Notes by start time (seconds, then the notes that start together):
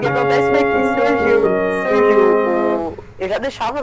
0.00 C#3 G#4 F5
0.07 C#4
0.49 C#4
0.73 C4
0.94 A#3 A#4
1.19 G#3
1.42 F#3 D#5
1.86 G#3 C4 G#4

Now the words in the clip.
que acontece foi que surgiu, surgiu o. Eu já deixava